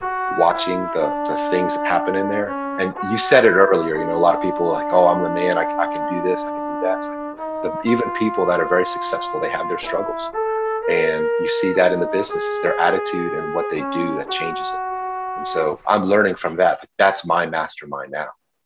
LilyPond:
\new Staff \with { instrumentName = "trombone" } { \time 4/4 \tempo 4 = 122 fis'4 e'4 d'2~ | d'4 cis'4 fis'4 e'4 | d'1~ | d'2. dis'4 |
f'1 | e'4 a'4 ais'2 | dis'4 gis'2. | cis'4 fis'2. | }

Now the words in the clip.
watching the the things that happen in there. And you said it earlier. You know, a lot of people like, "Oh, I'm the man. I, I can do this. I can do that." Like the, even people that are very successful, they have their struggles and you see that in the business it's their attitude and what they do that changes it and so i'm learning from that Like, that's my mastermind now